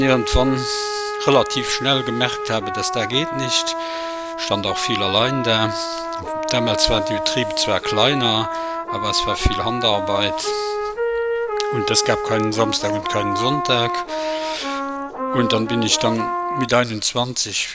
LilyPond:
\new Staff \with { instrumentName = "trombone" } { \time 4/4 \tempo 4 = 115 gis'1~ | gis'4 fis'4 e'2~ | e'4 fis'4 e'2 | dis'2. gis'8 fis'8 |
e'4 f'4 fis'4 dis'4 | gis'4 ais'4 gis'2 | cis'8 dis'8 f'2 dis'4 | cis'4 c'4 cis'8 dis'8 f'4 | }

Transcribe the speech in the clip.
irgendwann relativ schnell gemerkt habe, dass da geht nicht. Stand auch viel allein da. Damals waren die Betriebe zwar kleiner, aber es war viel Handarbeit. Und es gab keinen Samstag und keinen Sonntag. Und dann bin ich dann mit 21